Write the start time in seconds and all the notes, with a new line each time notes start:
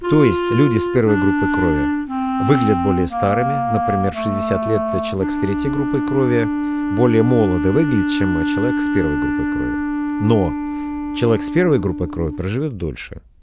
0.01 F4
1.03 D4
2.07 C4
3.09 A#3
4.12 A3
5.16 D4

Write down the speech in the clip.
То есть люди с первой группой крови выглядят более старыми. Например, в 60 лет человек с третьей группой крови более молодо выглядит, чем человек с первой группой крови. Но человек с первой группой крови проживет дольше